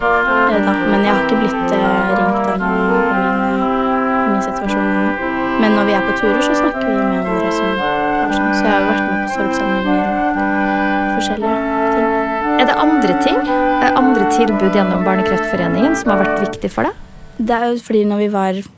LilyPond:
<<
  \new Staff \with { instrumentName = "flute" } { \time 4/4 \tempo 4 = 116 d''8 c''8 ais'2 a'4 | ais'4 a'4 g'2~ | g'4 b'4 c''2 | d''4 e''2 fis''4 |
g''2. fis''4 | g''2 e''2 | fis''2 g''4 fis''4 | e''2. d''4 | }
  \new Staff \with { instrumentName = "oboe" } { \time 4/4 f'4 g'2~ g'8 f'8~ | f'8 e'8 f'2 e'4~ | e'4 g'2.~ | g'2 c''2 |
b'2 c''2 | b'2 a'2~ | a'2 b'4 fis'4 | b'4 a'4. g'8 fis'4 | }
  \new Staff \with { instrumentName = "clarinet" } { \time 4/4 ais8 c'8 d'4 c'2 | ais4 c'2.~ | c'4 d'4 e'2 | d'4 c'4 e'4 d'4~ |
d'2 e'4 d'4~ | d'2 cis'2 | d'1~ | d'2 cis'4 a4 | }
  \new Staff \with { instrumentName = "bassoon" } { \time 4/4 ais8 a8 g8 f8 e4 f4 | g4 a8 ais8 c'2~ | c'4 g4 c2 | b4 c'4 a4 d4 |
g2 c'4 d'4 | g2 a2 | d'4 cis'4 b4 a4 | g4 a4 a,4 d4 | }
>>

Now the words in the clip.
eh, da. Men jeg har ikke blitt eh, ringt av noen på min, eh, i min situasjon ennå. Men når vi er på turer, så snakker vi med andre som har sånn. Så jeg har jo vært med på sorgsamlinger og forskjellige ting. Er det andre ting, andre tilbud gjennom Barnekreftforeningen som har vært viktig for deg? Det er jo fordi når vi var